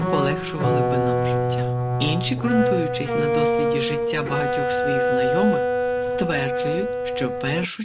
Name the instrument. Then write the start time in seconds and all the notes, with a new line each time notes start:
double bass
0.00 F#3
0.61 B2
2.45 B3
3.04 A#3
4.27 B3